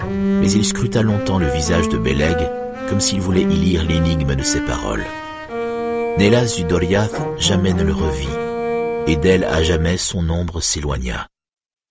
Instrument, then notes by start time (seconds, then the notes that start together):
double bass
0.00 G3
1.11 C4
1.38 B3
1.65 A3
2.19 B3
2.74 C4
3.32 G3
3.86 C4
4.38 D4
4.97 D#4
5.48 A#3
7.17 D#3
7.43 F3
7.74 G3
7.99 D#3
8.27 A#3